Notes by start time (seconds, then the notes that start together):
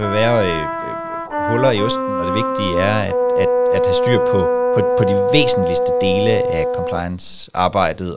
0.01 E4
1.30 D4
1.76 C4
3.05 B3